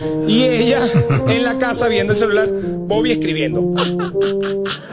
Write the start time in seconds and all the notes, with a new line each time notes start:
0.00 D#3
0.57 A#3
1.17 C4
1.76 A#3
2.09 G#3
2.33 G3
2.61 F3
2.92 D#3
3.52 F3
4.12 G3